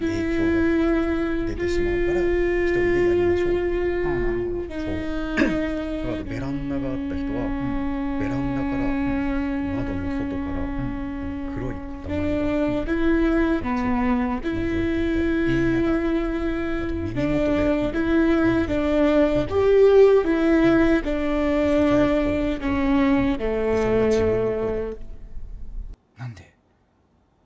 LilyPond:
\new Staff \with { instrumentName = "viola" } { \time 4/4 \tempo 4 = 77 e'2 f'2~ | f'2 dis'2 | cis'1~ | cis'2.~ cis'8 d'8~ |
d'8 e'4 b4 e'4.~ | e'2 d'4 e'4 | d'4 g'4 e'4 d'4~ | d'4 cis'4 a2 | }